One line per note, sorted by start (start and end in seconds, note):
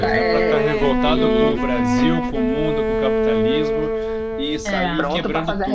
0.00 0.78 A3
0.79 1.16 B3
1.16 1.55 A3
1.55 2.33 B3
2.33 4.67 A3